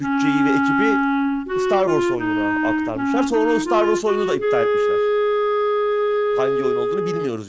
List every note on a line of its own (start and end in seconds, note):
0.00 1.46 C#4
1.46 1.82 F#4
1.84 2.17 F4
2.17 2.90 D#4
2.94 3.30 C#4
3.30 3.64 D#4
3.64 4.01 F4
4.04 4.38 F#4
4.38 7.30 G#4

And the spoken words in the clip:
bütçeyi ve ekibi Star Wars oyununa aktarmışlar. Sonra o Star Wars oyunu da iptal etmişler. Hangi oyun olduğunu bilmiyoruz